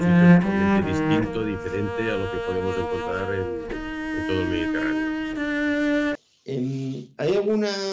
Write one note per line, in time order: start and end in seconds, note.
0.00 0.41 F3
0.43 0.82 G3
0.82 1.23 D#3
1.23 3.69 A#3
3.72 5.35 D#4
5.35 6.15 D4